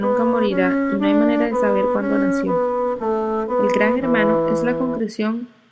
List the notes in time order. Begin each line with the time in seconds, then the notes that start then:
0.00 B3
0.49 C#4
0.99 D4
1.50 B3
1.99 C#4
2.45 B3
3.00 A3
3.47 B3
4.00 E3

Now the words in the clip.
nunca morirá y no hay manera de saber cuándo nació. El gran hermano es la concreción